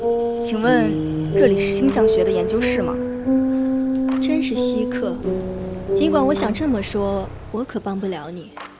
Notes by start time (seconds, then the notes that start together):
0.00 A#3
0.63 D#3
1.33 G3
1.95 A3
2.60 B3
3.25 C4
4.54 B3
5.24 F#3
5.87 G3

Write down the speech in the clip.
请问这里是星象学的研究室吗？真是稀客，尽管我想这么说，我可帮不了你。